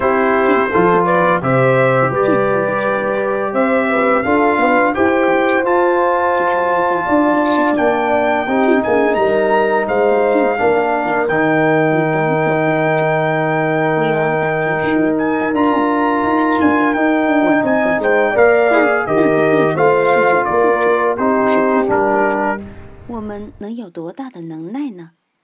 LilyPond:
<<
  \new Staff \with { instrumentName = "trumpet" } { \time 4/4 \tempo 4 = 85 c''4. d''8 e''4 d''4~ | d''4 e''4 f''4 g''4 | a''2. g''4~ | g''8 gis''8 ais''4 f''2 |
g''1~ | g''4. gis''8 ais''4. gis''8 | g''4 gis''8 g''8 f''4 dis''4 | f''4 d''4 c''4 ais'4 | }
  \new Staff \with { instrumentName = "horn" } { \time 4/4 g'4 a'8 b'8 c''4 b'4~ | b'4 c''8 b'8 a'8 b'8 c''4~ | c''2 d''2 | g'8 gis'8 ais'4 c''4 ais'4~ |
ais'1~ | ais'1~ | ais'4 dis''8 c''8 d''4 ais'4 | c''4 ais'4 g'2 | }
  \new Staff \with { instrumentName = "trombone" } { \time 4/4 e'4 f'4 g'2~ | g'2 f'4 g'4 | f'2. d'4 | dis'2. d'4 |
dis'1~ | dis'2 f'2 | dis'2 ais'8 gis'8 g'4 | f'2 dis'4 d'4 | }
  \new Staff \with { instrumentName = "tuba" } { \time 4/4 c'4 f4 c4 g4~ | g4 c'4 d'4 e'4 | f'2 d'4 ais4 | c'8 ais8 g4 gis4 ais4 |
dis1~ | dis4 dis'4 d'4 dis'8 d'8 | dis'8 d'8 c'8 gis8 ais4 dis4 | a4 ais4 c'4 g4 | }
>>